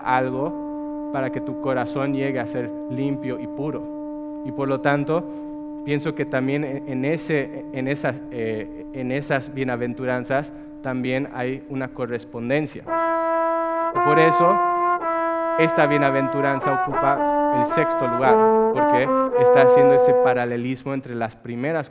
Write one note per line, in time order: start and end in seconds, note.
0.00 12.86 D4
12.87 13.94 E4
13.94 15.00 F4
15.00 16.61 E4
16.62 16.88 F#4
16.94 17.16 E4
17.16 17.69 D4
17.69 18.22 E4
18.24 18.75 A3
18.75 19.01 D4
19.04 19.31 C4
19.31 20.38 B3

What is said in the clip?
algo para que tu corazón llegue a ser limpio y puro. Y por lo tanto, pienso que también en, ese, en, esas, eh, en esas bienaventuranzas también hay una correspondencia. Y por eso, esta bienaventuranza ocupa el sexto lugar porque está haciendo ese paralelismo entre las primeras